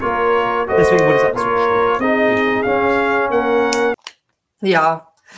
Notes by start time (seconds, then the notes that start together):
0.00 A#3 F4 A#4 C#5
0.66 A3 F#4 C5 D#5
1.33 A#3 F4 A#4 C#5
1.98 C4 D#4 G#4 D#5
2.62 C#4 F5
3.30 A#3 A#4 F#5